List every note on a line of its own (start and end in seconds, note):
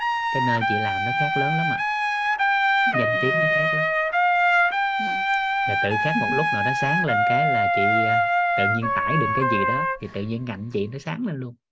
0.00 0.59 A#5
0.60 1.78 G5
1.78 2.36 G#5
2.38 2.93 G5
2.93 4.11 D#5
4.12 4.71 F5
4.71 5.89 G5
5.89 7.07 G#5
7.07 8.82 F5
8.82 9.40 C#5
9.40 9.99 C5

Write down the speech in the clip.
cái nơi chị làm nó khác lớn lắm ạ. à dạ, danh tiếng nó khác lắm. Vâng. là tự khác một lúc nào đó sáng lên cái là chị à, tự nhiên tải được cái gì đó thì tự nhiên ngạnh chị nó sáng lên luôn